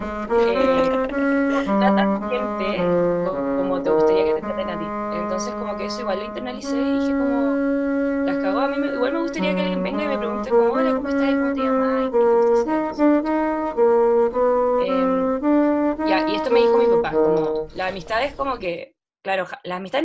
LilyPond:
\new Staff \with { instrumentName = "bassoon" } { \time 4/4 \tempo 4 = 109 gis8 ais8 c'4 cis'4 g4 | gis4 f4 cis4 dis4 | gis1 | cis'1~ |
cis'4 fis4 gis4 ais8 c'8 | cis'4 c'4 ais4 dis'8 d'8 | dis'4 ais4 b4 c'4 | d'4 dis'4 ais4 dis4 | }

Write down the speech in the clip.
Eh, trata a la gente como te gustaría que te traten a ti. Entonces, como que eso igual lo internalicé y dije como, las cagó. A mí me- igual me gustaría que alguien venga y me pregunte como, hola, ¿cómo estás? ¿Cómo te llamas? ¿Y ¿Qué te gusta hacer? No sé, ¿cachai? Em, y esto me dijo mi papá, como, la amistad es como que, claro, las amistades